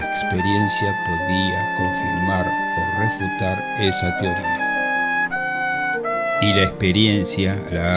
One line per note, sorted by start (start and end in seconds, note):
0.00 0.35 G5
0.38 3.19 A5
3.19 3.86 G#5
3.86 4.22 F#5
4.23 4.41 G#5
4.42 4.58 A5
4.58 5.29 G#5
5.30 6.01 F#5
6.03 6.73 E5